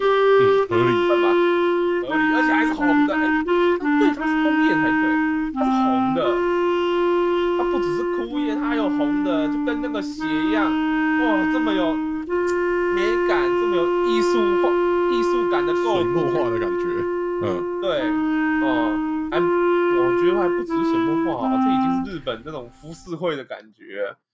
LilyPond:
\new Staff \with { instrumentName = "clarinet" } { \time 4/4 \tempo 4 = 87 g'4 f'2 dis'4 | d'8 dis'8 f'8 d'8 dis'2 | c'4 f'2. | d'2~ d'8. dis'4~ dis'16~ |
dis'4.~ dis'16 f'2~ f'16~ | f'1~ | f'2 dis'2 | f'2 e'4 c'4 | }